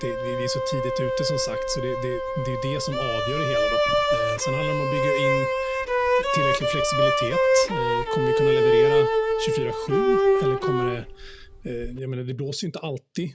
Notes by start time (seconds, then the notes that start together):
0.00 C5
2.91 D5
4.40 C5
5.86 B4
6.23 C#5
6.61 D5
7.30 C5
7.69 A#4
8.05 A4
9.88 G4
10.60 F#4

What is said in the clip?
Det, vi är så tidigt ute som sagt, så det, det, det är det som avgör det hela. Då. Eh, sen handlar det om att bygga in tillräcklig flexibilitet. Eh, kommer vi kunna leverera 24-7 eller kommer det eh, jag menar, det blåser ju inte alltid.